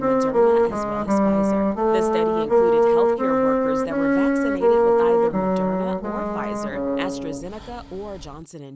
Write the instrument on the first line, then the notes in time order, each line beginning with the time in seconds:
bassoon
0.00 C4
0.32 A#3
0.69 G#3
1.06 G3
1.75 A3
2.48 A#3
3.17 C4
3.89 C#4
4.60 A#3
5.31 F#3
6.01 G#3
6.70 C#3